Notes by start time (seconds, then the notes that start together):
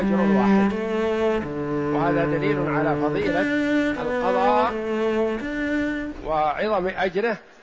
0.00 G3
0.70 A3
1.43 D3
3.24 D4
3.95 B3
4.68 A3
5.40 D4